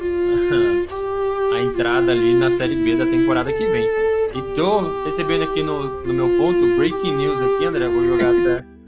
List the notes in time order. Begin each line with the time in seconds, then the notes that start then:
0.00 F4
0.89 G4
1.74 F4
2.62 E4
3.44 A4
4.34 G4
6.05 F4
6.89 G4
7.72 F4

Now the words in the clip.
a, a, entrada ali na Série B da temporada que vem. E tô recebendo aqui no, no meu ponto, breaking news aqui, André, vou jogar até